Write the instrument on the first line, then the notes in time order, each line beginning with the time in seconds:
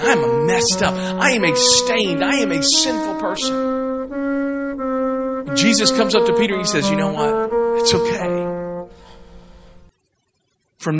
bassoon
0.00 A#3
0.68 F#3
1.37 B3
2.03 C#4
2.71 D#4
3.39 C4
4.09 C#4
4.77 C4
5.45 C#4
5.80 C4
6.12 A#3
6.49 G#3
6.80 G3
7.14 A3
7.49 A#3
8.18 F3